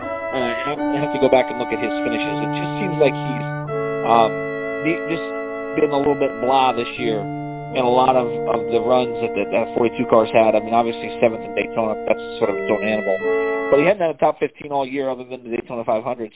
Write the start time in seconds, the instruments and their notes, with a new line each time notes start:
0.00 tuba C#4, trombone E4, horn A4, trumpet E5
0.76 trombone D4, tuba D4, trumpet F#5
2.23 tuba D3
3.66 tuba A3, trombone C#4, trumpet E5
6.95 tuba D3, trombone D4, trumpet F5
7.70 tuba A#3, horn A#4
12.42 tuba G3, trumpet E5
13.19 tuba A3, trombone C#4, horn A4